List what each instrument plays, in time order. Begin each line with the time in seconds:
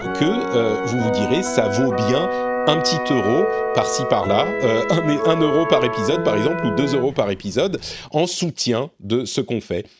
0.00 tuba F#3, trombone C#4, horn A#4, trumpet F#5
0.97 tuba B3, trombone D#4, horn B4
1.43 trombone E4
1.89 trombone F#4, trumpet D#5
3.31 tuba A3
4.21 tuba G#3, trombone E4, trumpet E5
5.17 tuba A3, horn A4, trumpet C#5
6.09 tuba E3, trumpet B4
6.58 horn G#4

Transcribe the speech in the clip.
que euh, vous vous direz ça vaut bien un petit euro par-ci par-là, euh, un, euro par épisode par exemple, ou deux euros par épisode, en soutien de ce qu'on fait.